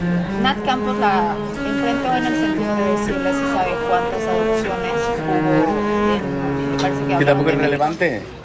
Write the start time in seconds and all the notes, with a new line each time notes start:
0.00 F3
0.27 G3
0.53 G#3
1.55 C#4
2.09 D#4
2.57 G#3
3.09 C#4
3.62 A#3
4.13 A3
4.66 A#3
5.18 D#3
5.68 G#3
6.20 C#3